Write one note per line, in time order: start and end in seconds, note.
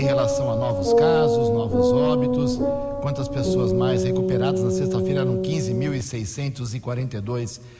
0.00 0.85 C#4
0.85 1.70 A#3
1.71 2.57 B3
2.59 3.44 C#4
3.44 6.01 F#3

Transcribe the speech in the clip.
relação a novos casos, novos óbitos, quantas pessoas mais recuperadas. Na sexta-feira eram 15.642